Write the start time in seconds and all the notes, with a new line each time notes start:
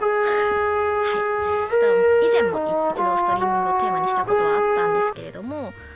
0.00 G#4
1.69 A#4
2.52 D#4
2.97 F4
3.40 F#4
4.27 G#4